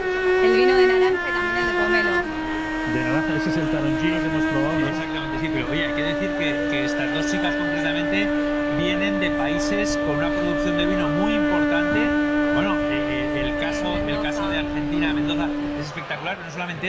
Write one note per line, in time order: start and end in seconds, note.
0.00 1.12 F#4
1.12 2.23 F4
2.23 5.62 D#4
5.65 15.84 D4